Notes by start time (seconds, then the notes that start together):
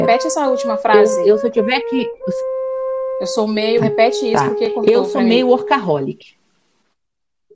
0.00 C5
0.42 C#5
0.87 C5
1.30 C#5
1.55 C5
1.73 A#4
2.20 C5
3.49 G#4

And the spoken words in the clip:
repete essa última frase. Eu, eu, se eu tiver que. Eu sou meio. Repete isso, tá. porque cortou Eu sou meio workaholic.